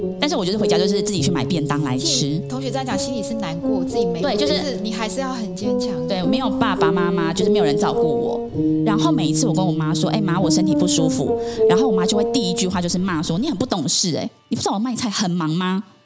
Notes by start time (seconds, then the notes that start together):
0.00 F#3
0.57 G#3
1.17 C#3
2.90 C#4
3.62 C4
3.92 A#3
4.18 F#3
4.32 G#3
4.48 F#3
5.63 B3
6.23 C4
6.77 G3
7.38 G#3
7.93 A#3
8.54 D#3
10.40 D#4
10.68 D4
10.96 C4
11.26 A#3
11.56 A3
12.12 A#3